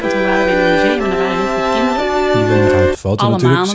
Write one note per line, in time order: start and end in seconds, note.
0.00 0.49 E4
0.00 1.99 G4
0.00 0.99 B4
0.00 1.00 G5
0.49 0.98 D4
0.98 1.96 C4
0.98 1.98 E5
0.98 2.95 A5
1.96 2.94 D4
1.96 2.95 F#4
1.96 2.47 D5
2.49 2.95 C5